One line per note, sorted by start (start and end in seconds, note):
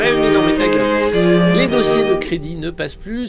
0.00 0.57 D#3
0.00 1.10 D#4
0.00 0.56 G4
0.00 0.56 D#5
0.56 1.12 G#3
0.56 1.69 G#4
0.56 1.11 C5
1.12 1.67 F3
1.12 1.41 F4
1.12 1.68 D5
1.41 1.69 G#3
1.68 2.24 D#3
1.68 2.24 A#3
1.68 2.24 G4
1.68 2.23 D#5